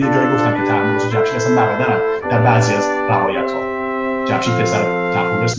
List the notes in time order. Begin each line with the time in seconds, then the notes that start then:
0.00 D4 F4 A4
0.54 G4 B4
1.09 A3 E4 A4 C5
2.21 B3 D4 G4 D5
3.32 C4 E5
4.44 F3 A4 F5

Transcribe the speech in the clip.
یه جایی گفتم که تحمورس و جمشید اصلا برادرن در بعضی از روایت ها جمشید پسر تحمورس